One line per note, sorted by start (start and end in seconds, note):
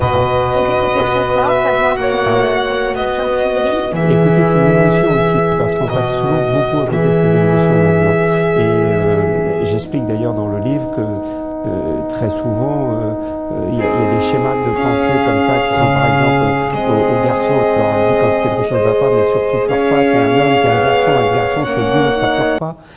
0.00 0.98 B2
0.00 3.94 F#4
0.00 1.96 B4
0.00 1.48 D#5
1.01 1.97 B3
1.48 1.96 E5
1.96 2.94 A#3
1.96 2.97 C#5
1.96 2.94 F#5
2.94 3.92 B3
2.94 13.77 B4
2.94 3.94 D#5
3.92 5.89 E3
3.92 5.90 G#4
3.92 5.89 E5
5.89 6.89 B2
5.89 6.87 F#4
5.89 6.87 D#5
6.87 9.83 E3
6.87 9.82 G#4
6.87 9.85 E5
9.83 13.76 B3
9.83 14.75 D#4
9.83 14.75 F#5
13.76 14.73 C4
13.76 18.69 G#4
14.73 15.71 C#4
14.73 16.70 C#4
14.73 16.72 F5
15.75 16.73 C#3
16.70 19.67 G#3
16.70 18.67 C4
16.70 19.67 D#5
18.68 21.63 G#4
18.68 19.68 C5
19.67 20.65 C#4
19.67 22.58 C#5
19.67 21.63 F5
20.67 21.65 B3
21.63 22.58 A#3
21.63 22.13 C#4
21.63 22.58 F#5
22.13 22.58 D#4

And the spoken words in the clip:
ça. Donc écouter son corps, savoir quand, euh, quand on tient plus le rythme. Écouter ses émotions aussi parce qu'on passe souvent beaucoup à côté de ses émotions maintenant. Et euh, j'explique d'ailleurs dans le livre que euh, très souvent, euh, euh, il y, a des schémas de pensée comme ça qui sont, par exemple, aux, garçons, on leur dit quand quelque chose ne va pas, mais surtout pleure pas, t'es un homme, t'es un garçon, un garçon c'est dur, ça pleure pas.